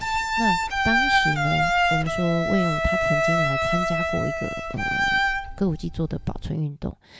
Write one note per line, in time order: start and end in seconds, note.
0.00 0.68 A5
0.70 1.35 G5
1.35 2.04 F5
2.06 4.76 E5
4.76 5.45 G5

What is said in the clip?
那当时呢，我们说隈研吾他曾经来参加过一个呃歌舞伎座的保存运动，